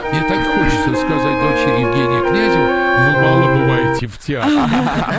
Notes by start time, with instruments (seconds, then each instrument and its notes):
0.00 double bass D#4, flute A#4, oboe G5
0.06 clarinet D#4
0.47 double bass D4
0.92 double bass C4, flute C5, oboe G#5
1.37 double bass A#3
1.79 clarinet F4, flute C#5
2.22 double bass C4, flute A#4, oboe G5
2.67 flute C#5
3.12 double bass C3, clarinet E4, flute C5
3.58 flute A#4